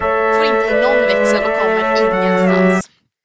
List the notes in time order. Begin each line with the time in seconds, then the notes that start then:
0.00 A3 A4 C#5 E5
0.68 B4 D5
1.07 G#3
1.40 A3 A4
1.77 C#5
2.11 F#3 F#5
2.46 G4 E5